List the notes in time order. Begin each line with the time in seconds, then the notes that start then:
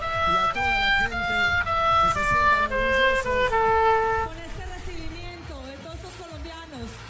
0.00 E5
0.55 G5
1.11 F5
1.65 E5
2.15 D5
2.70 C5
3.24 B4
3.50 A4